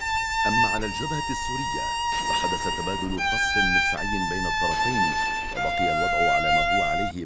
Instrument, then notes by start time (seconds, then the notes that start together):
violin
0.00 A5
0.81 A#5
3.17 G5
3.97 A5
5.56 F5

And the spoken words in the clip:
أما على الجبهة السورية فحدث تبادل قصف مدفعي بين الطرفين وبقي الوضع على ما هو عليه